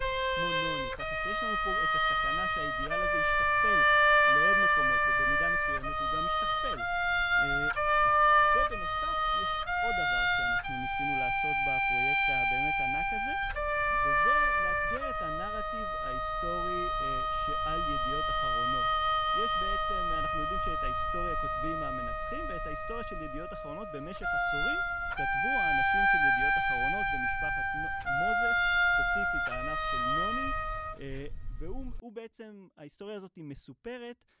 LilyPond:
\new Staff \with { instrumentName = "oboe" } { \time 4/4 \tempo 4 = 62 c''4 dis''2 d''4~ | d''2 dis''4 f''4 | d''4 dis''4 f''4 g''4~ | g''2 d''4. dis''8~ |
dis''1~ | dis''1~ | dis''4 f''4 g''2~ | g''4 f''4. dis''4. | }